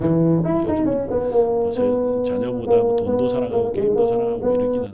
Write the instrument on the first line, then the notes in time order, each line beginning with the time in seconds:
tuba
0.00 E3
0.44 E4
0.68 D#4
0.85 C#4
1.10 B3
1.31 A#3
1.75 B3
2.67 A#3
3.06 B3
3.51 A#3
3.75 G#3
3.95 A#3
4.42 B3